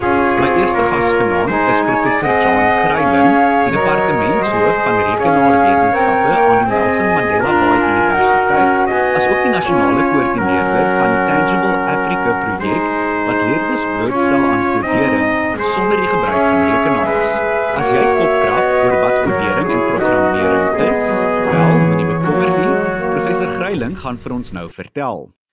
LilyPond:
<<
  \new Staff \with { instrumentName = "flute" } { \time 4/4 \tempo 4 = 81 cis''2 gis''4 fis''4 | f''4 dis''2 f''4 | g''4 gis''4 ais''8 gis''8 fis''4 | gis''2 fis''2~ |
fis''4 gis''2.~ | gis''2 e''2 | fis''8 e''8 dis''4 cis''4 dis''4~ | dis''4 cis''2. | }
  \new Staff \with { instrumentName = "trumpet" } { \time 4/4 gis'4 ais'4 c''8 cis''16 d''16 dis''4 | cis''2 c''4 cis''4~ | cis''4 dis''4 ais'2 | dis''4 cis''4 ais'2~ |
ais'4 c''2 cis''4 | dis''4 c''4 cis''4 b'4 | cis''4. b'8 ais'8 gis'8 fis'4 | gis'2 fis'2 | }
  \new Staff \with { instrumentName = "saxophone" } { \time 4/4 f'2 dis'4 gis'4~ | gis'4 ais'4 gis'2 | ais'4 gis'4 f'4 fis'4~ | fis'4 f'4 cis'2~ |
cis'4 dis'2 f'4 | dis'4 gis'2. | fis'2~ fis'8 e'8 dis'8 cis'8 | b2 ais8 gis8 ais4 | }
  \new Staff \with { instrumentName = "double bass" } { \time 4/4 cis'8 c'8 ais4 gis4 c'4 | cis'4 fis4 gis4 cis'4 | c'8 ais8 c'4 d'4 dis'8 cis'8 | b4 cis'4 fis2~ |
fis4 gis2 cis'4 | c'4 gis4 cis'4 gis4 | ais4 b4 fis4 b8 ais8 | gis8 fis8 e4 fis2 | }
>>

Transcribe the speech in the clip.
My eerste gas vanaand is professor John Gryiling die departementshoof van rekenaarwetenskappe aan die Nelson Mandela Bay Universiteit, asook die nasionale koördineerder van die Tangible Africa projek wat leerders blootstel aan kodering sonder die gebruik van rekenaars. As jy kopkrap oor wat kodering en programmering is, wel moenie bekommer nie, professor Gryiling gaan vir ons nou vertel.